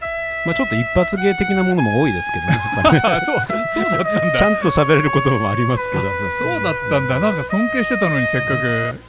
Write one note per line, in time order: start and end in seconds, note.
0.01 1.16 E5
1.16 1.74 F#5
1.77 2.87 G#5
2.87 3.45 F#5
3.48 4.04 E5
4.04 4.61 D#5
4.61 5.76 C#5
5.76 7.49 B4
7.49 8.91 D#5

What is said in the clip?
まあちょっと一発芸的なものも多いですけどね。そうそうだったんだ。ちゃんと喋れる言葉もありますけど。そうだったんだ。なんか尊敬してたのにせっかく。